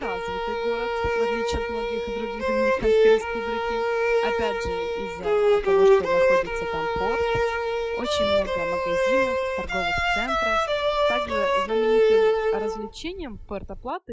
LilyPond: \new Staff \with { instrumentName = "violin" } { \time 4/4 \tempo 4 = 149 ais'1~ | ais'2 c''4 a'4 | ais'1~ | ais'4 gis'4 g'4 c''4 |
ais'1 | d''4 c''2. | f''4. e''4 d''4. | cis''4 a'2. | }